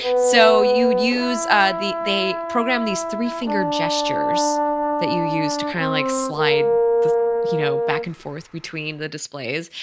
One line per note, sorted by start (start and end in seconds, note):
0.00 1.15 B3
1.16 3.45 E4
3.45 5.76 D4
5.77 6.33 C4
6.33 8.06 A#3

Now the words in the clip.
So you would use uh, the they program these three finger gestures that you use to kind of like slide the you know back and forth between the displays.